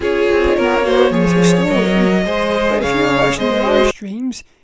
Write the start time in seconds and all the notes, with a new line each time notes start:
0.00 C#4 F4 G#4 C#5
0.31 C4
0.56 A#3 A#4
0.82 F#4 C5
1.10 F3 G#4 C#5
1.68 F#3 A#4 D#5
2.25 G#3 G#4 C5
2.81 C#3 C#5 F5
3.37 G#3 C5 D#5
3.64 F#4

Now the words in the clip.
putting out their own little story. But if you were watching the live streams,